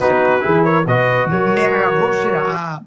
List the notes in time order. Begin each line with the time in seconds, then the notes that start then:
0.00 B3 D#4 F#4 B4
0.40 E3 E4 G#4
0.63 A#4 C#5
0.86 B2 F#4 B4 D#5
1.29 F#3 A#4 C#5